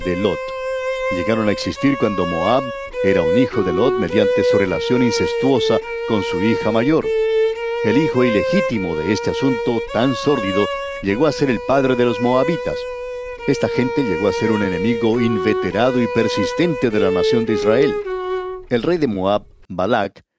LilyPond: \new Staff \with { instrumentName = "violin" } { \time 4/4 \tempo 4 = 103 c''2. cis''4~ | cis''4 b'4 fis'4 b'4 | ais'4. a'8 ais'2 | a'4 ais'4 c''4 ais'4~ |
ais'4 cis''2 b'4~ | b'2. ais'4~ | ais'2 fis'4 b'4~ | b'4 a'4 gis'4 fis'4 | }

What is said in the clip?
de Lot. Llegaron a existir cuando Moab era un hijo de Lot mediante su relación incestuosa con su hija mayor. El hijo ilegítimo de este asunto tan sórdido llegó a ser el padre de los moabitas. Esta gente llegó a ser un enemigo inveterado y persistente de la nación de Israel. El rey de Moab, Balak,